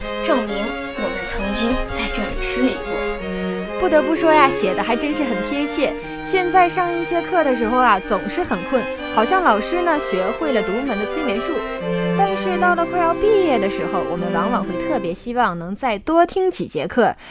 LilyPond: <<
  \new Staff \with { instrumentName = "violin" } { \time 4/4 \tempo 4 = 127 dis''4 f''4 fis''4 gis''4 | f''4 fis''4 f''8. dis''4~ dis''16~ | dis''8. cis''4 dis''4 f''4~ f''16~ | f''8. g''2.~ g''16~ |
g''2 gis''4 g''4 | dis''4 e''4 f''4 g''8 f''8 | e''4 d''2 c''4~ | c''2 d''4 c''4 | }
  \new Staff \with { instrumentName = "violin" } { \time 4/4 c''4 cis''2 dis''4 | cis''2.~ cis''8. c''16~ | c''8. gis'4. g'8 c''4 ais'16~ | ais'1~ |
ais'2 c''4 d''4 | c''2. d''4~ | d''8 c''4. b'4 g'4~ | g'1 | }
  \new Staff \with { instrumentName = "viola" } { \time 4/4 gis'2 ais'4 gis'4~ | gis'4 fis'8. gis'4 ais'4 gis'16~ | gis'16 fis'8 f'4 dis'2 d'16~ | d'8. dis'2.~ dis'16~ |
dis'2. d'4 | g'2 a'4 g'4~ | g'8 a'16 ais'16 a'4 g'8 f'8 e'4~ | e'2 b4 e'4 | }
  \new Staff \with { instrumentName = "cello" } { \time 4/4 gis4 cis'4 c'8 ais8 c'4 | cis'8 c'8 ais4 gis8. fis4 gis16~ | gis8. cis4 c'8 ais8 gis4 ais16~ | ais8. dis2. dis'16~ |
dis'4 d'4 c'4 b4 | c'4 ais4 a4 b4 | c'4 f4 g4 c4~ | c4 c'4 g4 c4 | }
>>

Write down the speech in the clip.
证明我们曾经在这里睡过。不得不说呀，写的还真是很贴切。现在上一些课的时候啊，总是很困，好像老师呢学会了独门的催眠术。但是到了快要毕业的时候，我们往往会特别希望能再多听几节课。